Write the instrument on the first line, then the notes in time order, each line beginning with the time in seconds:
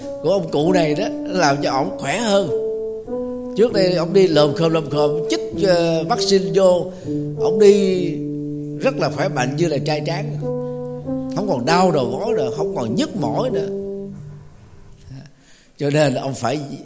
tuba
0.00 C#4
0.64 D4
1.83 C#4
2.44 A3
3.07 B3
3.72 E3
4.28 G#3
4.90 A3
5.52 E3
6.13 G3
6.71 F#3
7.05 D3
7.36 A3
7.93 D3
10.41 B3
11.05 C4
11.65 G3
12.24 A3
12.56 G3
12.87 F#3
13.15 D3
13.48 G3